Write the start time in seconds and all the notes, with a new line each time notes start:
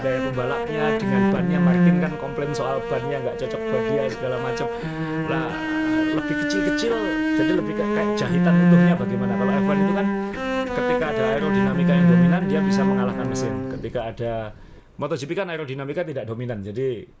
0.00 C4
0.34 A#3
0.67 A3
1.01 G3
1.37 F3
2.07 A#3
3.42 A3
4.13 A#3
4.82 D#3
5.49 D#4
6.18 D4
6.92 D#4
7.58 G#3
8.28 F3
8.96 G3
10.35 C4
10.67 B3
11.03 A3
11.38 G3
11.72 F3
12.41 G3
13.08 C3